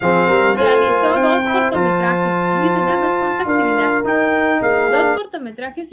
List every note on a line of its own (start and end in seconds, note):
0.00 0.28 F3
0.00 0.56 C4
0.00 0.27 G#4
0.00 0.56 F5
0.27 0.57 G3
0.27 0.56 A#4
0.56 0.86 A3
0.56 1.42 F4
0.56 3.45 C5
0.56 1.14 G#5
0.86 1.14 A#3
1.14 1.72 C4
1.14 1.72 G5
1.46 1.73 E4
1.73 2.87 F3
1.73 4.04 F4
1.73 3.47 A5
2.87 3.45 F4
3.45 4.02 D4
3.45 4.60 A#4
3.45 4.05 F5
4.03 4.61 D#4
4.03 4.90 D#4
4.03 4.62 G5
4.60 5.18 A#3
4.60 5.18 G#4
4.60 5.18 F5
4.91 5.18 D4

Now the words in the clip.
Realizó dos cortometrajes, fíjense nada más cuánta actividad. Dos cortometrajes